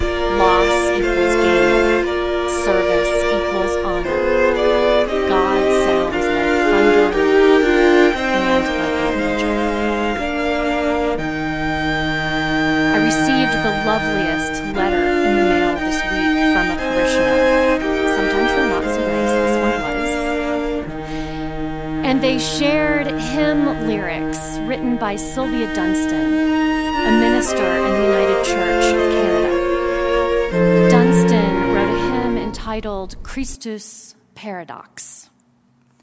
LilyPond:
<<
  \new Staff \with { instrumentName = "violin" } { \time 4/4 \tempo 4 = 59 d''4 f''4 d''2 | c''8 d''8 dis''4 f''4 g''4~ | g''4 f''2 g''4~ | g''2~ g''8 f''4 g''8~ |
g''8 gis''4 g''4 f''4.~ | f''8 g''2.~ g''8~ | g''2 ais''4 dis''4 | f''8 dis''8 cis''4 c''8 ais'4. | }
  \new Staff \with { instrumentName = "violin" } { \time 4/4 ais'4 c''4 ais'2 | gis'4 g'4 f'4 ais'4 | c''2 ais'2~ | ais'1~ |
ais'8 c''4 g'4 c''4 ais'8~ | ais'1~ | ais'2. c''4~ | c''4. ais'8 a'4 f'4 | }
  \new Staff \with { instrumentName = "viola" } { \time 4/4 f'1~ | f'4 dis'4 ais'8 gis'8 g'8 f'8 | dis'2 d'4 dis'4~ | dis'2~ dis'8 f'4 dis'8~ |
dis'2.~ dis'8 d'8~ | d'8 dis'2.~ dis'8~ | dis'2~ dis'8 f'8 g'4 | f'2 dis'8 cis'4. | }
  \new Staff \with { instrumentName = "cello" } { \time 4/4 ais4 a4 ais2 | b4 c'4 d'4 dis'8 d'8 | c'8 ais8 gis4 ais4 dis4~ | dis2~ dis8 d'4 dis'8~ |
dis'8 c'4 ais4 gis4 ais8~ | ais8 dis2.~ dis8~ | dis4 dis'4. d'8 c'8 ais8 | a4 ais4 f4 ais,4 | }
>>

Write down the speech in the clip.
loss equals gain, service equals honor. God sounds like thunder and like an angel. I received the loveliest letter in the mail this week from a parishioner. Sometimes they're not so nice. This one was. And they shared hymn lyrics written by Sylvia Dunstan, a minister in the United Church of Canada. Dunstan wrote a hymn entitled Christus Paradox.